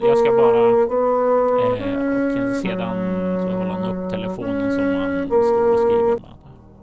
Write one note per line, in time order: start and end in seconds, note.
0.00 0.87 A#3
0.87 1.76 B3
1.78 2.62 C#4
2.62 4.38 F#3
4.38 5.26 C#4
5.29 6.17 A#3